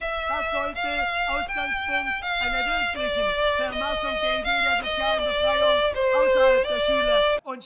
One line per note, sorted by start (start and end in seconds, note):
0.00 0.74 E5
0.74 1.48 F5
1.48 2.22 G5
2.22 2.95 F5
2.95 3.69 D5
3.72 4.44 D#5
4.44 4.81 F5
4.83 5.19 D#5
5.19 5.93 D5
5.95 6.64 C5
6.64 7.38 D5